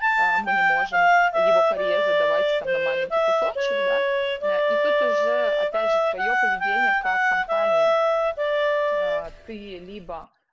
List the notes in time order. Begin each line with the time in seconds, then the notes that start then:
0.00 A5
0.44 G5
0.91 F5
1.32 E5
1.76 D5
2.64 C5
3.09 E5
3.55 C#5
4.41 D5
5.72 E5
6.16 F#5
6.59 G5
7.02 F#5
7.47 E5
8.36 D5